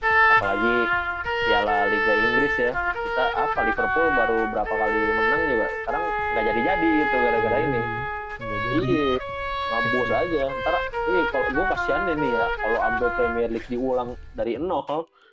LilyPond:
\new Staff \with { instrumentName = "oboe" } { \time 4/4 \tempo 4 = 143 a'4 f'2 ais'4 | a'2~ a'8 f'8 ais'4 | a'8 g'8 fis'2 a'4~ | a'2 gis'2~ |
gis'1 | cis''4 dis''4 cis''2~ | cis''4 c''4 ais'4 gis'8 fis'8 | f'4 ais'4 gis'8 fis'8 f'4 | }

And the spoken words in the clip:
Apalagi piala Liga Inggris ya. Kita apa Liverpool baru berapa kali menang juga sekarang nggak jadi-jadi gitu gara-gara ini. Nggak jadi. iya ngabus aja. Ntar iya kalau gue kasihan deh nih ya kalau sampai Premier League diulang dari nol